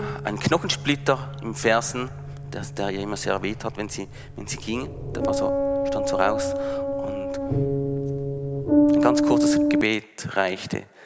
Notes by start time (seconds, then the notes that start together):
0.00 C#3
5.19 C#4
7.51 C#3
8.68 D4